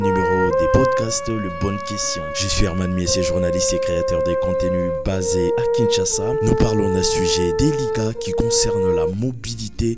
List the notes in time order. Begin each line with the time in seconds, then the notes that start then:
0.00 A#4
0.50 C5
1.01 C#5
3.05 C5
5.08 A#4
6.10 A4
8.14 A#4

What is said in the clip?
numéro des podcasts Le Bonne Question. Je suis Herman Miessier, journaliste et créateur de contenus basé à Kinshasa. Nous parlons d'un sujet délicat qui concerne la mobilité